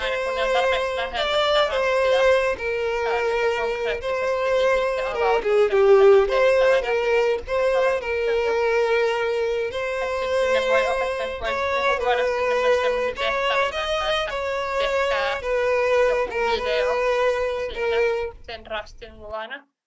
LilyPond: \new Staff \with { instrumentName = "violin" } { \time 4/4 \tempo 4 = 105 c''2 d''4 c''4~ | c''8 ais'2~ ais'8 c''4~ | c''4 ais'8 gis'8 g'4 c''4 | ais'4 c''4 ais'2~ |
ais'4 c''2. | cis''4 b'2 cis''4 | dis''4 cis''2 b'4~ | b'8 ais'8 b'2 ais'4 | }